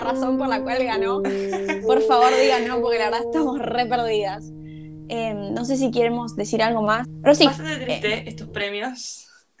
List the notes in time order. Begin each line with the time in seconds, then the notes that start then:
0.02 C4
0.91 G3
1.81 A3
2.70 A#3
3.61 D#3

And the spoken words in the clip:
razón por la cual ganó, por favor díganos, porque la verdad estamos re perdidas. Eh, no sé si queremos decir algo más. Pero sí, bastante triste estos premios.